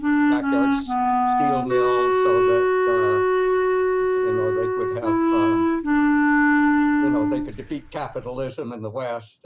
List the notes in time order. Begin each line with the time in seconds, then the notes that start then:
0.00 D4
0.39 C#4
0.85 B3
1.66 F#4
5.02 E4
5.82 D4